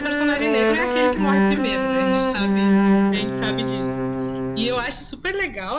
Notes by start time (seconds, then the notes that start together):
0.00 D4
0.38 A3
0.76 B3
1.16 G3
1.56 C4
2.36 G3
3.17 C3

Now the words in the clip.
personagem negro é aquele que morre primeiro, né? A gente sabe, a gente sabe disso. E eu acho super legal